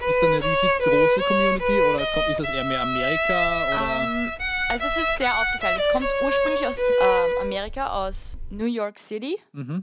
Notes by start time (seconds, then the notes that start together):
0.00 B4
0.41 C#5
0.79 B4
1.18 C#5
1.59 B4
1.98 D#5
2.43 E5
4.39 F#5
4.79 E5
5.20 F#5
5.60 E5
5.78 D5
6.01 C#5
6.77 B4